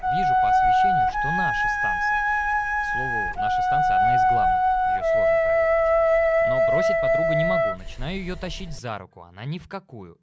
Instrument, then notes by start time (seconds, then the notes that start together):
flute
0.00 F#5
1.12 G#5
3.35 F#5
4.99 E5